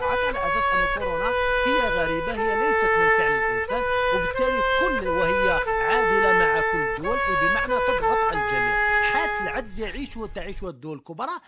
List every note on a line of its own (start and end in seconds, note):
0.00 0.33 B4
0.33 0.99 C#5
1.00 2.33 B4
2.36 3.68 A4
3.68 4.34 B4
4.34 5.00 C5
5.04 5.65 B4
5.65 6.99 A4
7.03 7.68 C#5
7.68 8.01 B4
8.01 8.33 A4
8.33 9.66 G#4